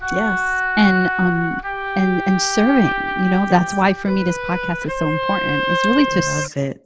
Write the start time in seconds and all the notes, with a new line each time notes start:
0.00 F#4
1.62 G4
4.07 B4
4.87 C5